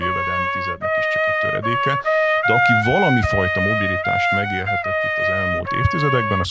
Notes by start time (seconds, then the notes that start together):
0.00 C#5
0.81 D#5
1.62 C#5
2.04 D#5
2.42 F5
2.82 F#5
3.23 D#5
4.03 F5
4.43 F#5
4.66 F5
4.83 D#5
5.65 C#5